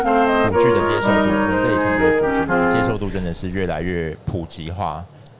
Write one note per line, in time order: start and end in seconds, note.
0.00 0.52 A3
0.00 0.48 C4
0.00 0.51 C5
0.00 0.26 F5
0.26 0.50 D#5
0.51 0.76 A#3
0.51 1.01 F4
0.51 1.72 A#4
0.51 1.01 C#5
0.76 1.00 G#3
1.01 1.50 G3
1.01 2.22 D#4
1.01 1.26 D#5
1.27 1.51 C#5
1.50 1.98 G#3
1.50 1.98 C5
1.76 2.22 G#4
1.98 2.46 D#3
1.98 2.46 A#4
2.22 2.46 C#4
2.22 2.46 G4
2.46 2.95 F3
2.46 2.95 C4
2.46 2.96 F4
2.46 2.94 G#4